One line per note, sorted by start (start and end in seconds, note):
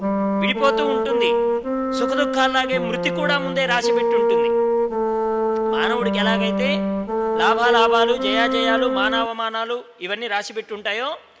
0.00 0.53 G3
0.53 1.07 A3
1.07 1.62 A#3
1.62 2.71 C4
2.71 3.80 F3
3.80 4.89 A#3
4.89 5.98 A3
5.99 7.06 G3
7.06 7.61 A3
7.62 8.16 A#3
8.16 9.25 C4